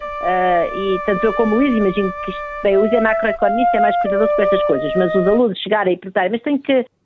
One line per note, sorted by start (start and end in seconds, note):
0.00 2.67 D5
2.70 3.37 E5
3.38 4.04 F5
4.04 4.71 D5
4.71 5.39 D#5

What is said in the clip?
Uh, e tanto eu como o Luís, imagino que isto, bem, o Luís é macroeconomista, é mais cuidadoso com estas coisas, mas os alunos chegarem e perguntarem, mas tem que